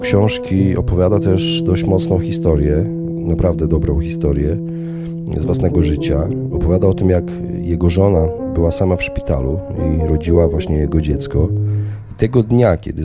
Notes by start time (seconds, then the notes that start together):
0.00 B3
0.57 B2
1.07 E3
5.41 C3
5.69 D3
5.97 E3
6.26 C3
6.49 F3
8.13 A#3
8.38 C4
8.65 C#4
9.76 C4
9.98 A#3
10.25 G#3
10.56 F#3
10.81 F3
11.10 C#3
11.35 G#2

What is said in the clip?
książki opowiada też dość mocną historię, naprawdę dobrą historię, z własnego życia. Opowiada o tym, jak jego żona była sama w szpitalu i rodziła właśnie jego dziecko. I tego dnia, kiedy